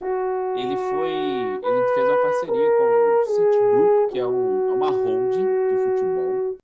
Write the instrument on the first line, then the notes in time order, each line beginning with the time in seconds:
horn
0.01 F#4
1.62 B4
2.47 A#4
3.26 G#4
4.11 F#4